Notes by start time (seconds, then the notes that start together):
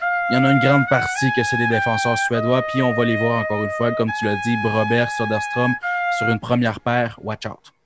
0.00 F5
0.87 F#5
1.15 G#5
1.72 G5
2.33 D#5
4.06 G#5
5.81 F5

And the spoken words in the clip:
Il y en a une grande partie que c'est des défenseurs suédois. Puis on va les voir encore une fois, comme tu l'as dit, Robert Soderstrom sur une première paire. Watch out.